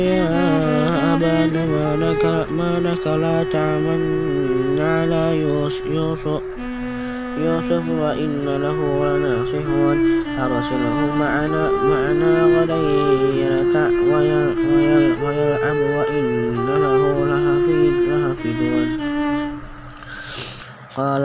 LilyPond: \new Staff \with { instrumentName = "viola" } { \time 4/4 \tempo 4 = 98 dis'8 cis'8 b8 cis'8 dis'8 e'16 fis'16 gis'4 | fis'1~ | fis'2~ fis'8. b4~ b16~ | b4.~ b16 fis'2 e'16~ |
e'8. d'2 g'4 f'16~ | f'8. g'4 f'2 e'16~ | e'8. a'2~ a'16 g'4 | f'2 dis'4 d'4 | }